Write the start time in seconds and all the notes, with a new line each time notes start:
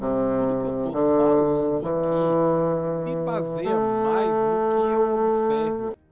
0.00 C3
0.92 D3
1.81 E3
3.63 A3